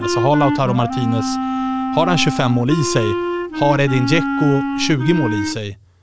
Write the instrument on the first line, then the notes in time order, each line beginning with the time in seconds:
clarinet
0.00 F4
0.30 D4
0.62 G3
0.75 A#3
0.88 C4
2.67 F4
3.49 D#4
3.84 C#4
4.96 D#4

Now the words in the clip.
Alltså har Lautaro Martinez, har han 25 mål i sig? Har Edin Dzeko 20 mål i sig?